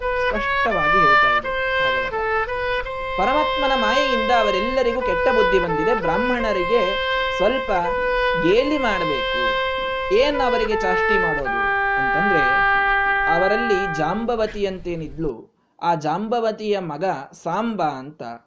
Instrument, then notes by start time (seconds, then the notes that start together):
oboe
0.00 B4
0.33 C#5
0.70 D5
1.43 C5
2.11 A4
2.47 B4
2.84 C5
4.99 B4
5.67 A4
6.01 B4
6.38 C5
7.83 B4
8.56 C5
10.32 B4
10.69 A4
11.44 G4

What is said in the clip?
ಸ್ಪಷ್ಟವಾಗಿ ಹೇಳ್ತಾ ಇದೆ ಭಾಗವತ. ಪರಮಾತ್ಮನ ಮಾಯೆಯಿಂದ ಅವರೆಲ್ಲರಿಗೂ ಕೆಟ್ಟ ಬುದ್ಧಿ ಬಂದಿದೆ. ಬ್ರಾಹ್ಮಣರಿಗೆ ಸ್ವಲ್ಪ ಗೇಲಿ ಮಾಡಬೇಕು. ಏನ್ ಅವರಿಗೆ ಚಾಷ್ಟಿ ಮಾಡೋದು ಅಂತಂದ್ರೆ, ಅವರಲ್ಲಿ ಜಾಂಬವತಿ ಅಂತೇನಿದ್ಲು ಆ ಜಾಂಬವತಿಯ ಮಗ ಸಾಂಬ ಅಂತ